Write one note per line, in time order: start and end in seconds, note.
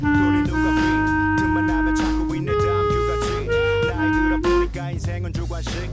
0.00 0.49 D4
0.49 2.44 D#4
2.44 3.42 G#4
3.46 3.94 A#4
3.94 4.41 D#4
4.41 4.65 F4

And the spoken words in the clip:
돌린 눈과 귀. 틈만 나면 찾고 있네 다음 휴가지. 나이 들어보니까 인생은 주관식.